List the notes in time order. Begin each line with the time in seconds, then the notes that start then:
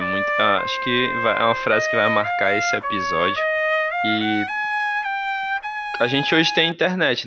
0.00 D5
0.57 C5
1.69 D#5
2.23 F5
2.82 C#5
3.35 D#5
3.90 F5
4.20 F#5
4.48 G#5
5.03 G5
5.62 G#5